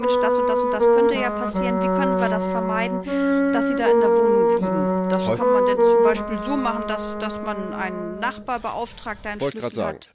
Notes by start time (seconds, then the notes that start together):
0.00 B3
0.78 A#3
1.13 G#3
1.53 F#3
3.05 C#4
3.83 A#3
4.60 F#3
5.37 B3
5.76 A#3
6.13 G#3